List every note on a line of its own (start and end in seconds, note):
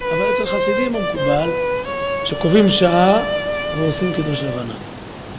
0.00 0.44 B4
0.44 0.90 C5
0.93 1.15 D5
1.15 1.38 C5
1.38 1.84 B4
1.84 2.30 C#5
2.30 4.60 D5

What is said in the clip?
אבל אצל חסידים המקובל, שקובעים שעה ועושים קידוש לבנה.